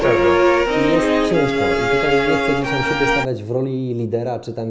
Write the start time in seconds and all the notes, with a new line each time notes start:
0.00 A#3 F4 A#4 C#5
0.65 C4 D#4 D#5
0.99 G#4
1.31 C#4 F5
2.62 A#3 A#4 G5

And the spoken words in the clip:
Szczerze. Jest ciężko i tutaj nie chcę gdzieś tam siebie stawiać w roli lidera, czy tam